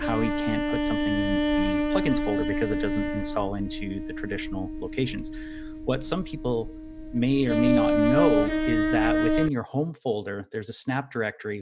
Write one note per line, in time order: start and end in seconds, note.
0.00 3.49 D4
3.49 7.48 D#4
7.48 8.48 D4
8.48 9.48 D#4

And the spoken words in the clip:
how he can't put something in the plugins folder because it doesn't install into the traditional locations. What some people may or may not know is that within your home folder, there's a snap directory